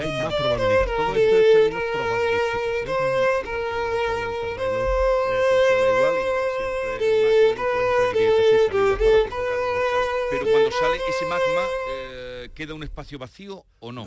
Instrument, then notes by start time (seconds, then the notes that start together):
violin
0.00 D#5
0.30 D5
0.57 C5
0.86 A#4
1.14 A4
1.71 A#4
2.86 C5
3.45 A#4
4.57 C5
6.98 A4
7.57 B4
8.13 A4
8.71 G4
8.98 A4
9.30 B4
10.43 A4
10.71 B4
10.97 C5